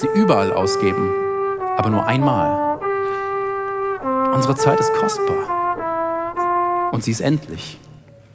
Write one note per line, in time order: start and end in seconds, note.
0.00 0.59 A4
0.59 1.59 G4
1.59 1.89 F#4
1.90 2.18 E4
2.18 2.78 D4
2.81 4.00 G4
4.02 4.57 C4
4.57 5.15 A4
5.15 5.45 G4
5.47 5.77 F4
5.78 6.35 E4
6.35 6.95 F4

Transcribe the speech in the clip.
sie überall ausgeben, aber nur einmal. Unsere Zeit ist kostbar und sie ist endlich.